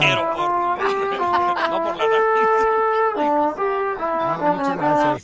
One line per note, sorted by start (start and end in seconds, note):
0.00 0.37 E4
0.37 0.77 F4
0.79 1.18 G4
1.18 1.57 F4
1.57 1.97 E4
1.98 3.16 A4
3.16 3.56 D4
3.57 3.97 G4
3.98 4.38 E4
4.39 4.56 D4
4.56 4.76 C#4
4.80 5.17 D4